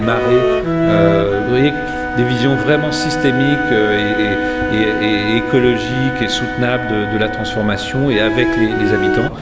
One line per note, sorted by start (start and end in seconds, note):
0.00 0.34 B3
0.00 0.65 F#4
0.00 9.28 B4
0.00 0.62 D#5
0.34 0.62 A3
0.62 1.24 E3
0.62 1.27 E4
0.62 1.25 E5
1.26 8.07 B3
1.26 8.08 D#4
1.26 8.10 F#5
8.08 8.66 E4
8.08 8.68 E4
8.08 8.69 G#5
8.66 9.28 D#4
8.66 9.28 F#4
8.66 9.28 F#5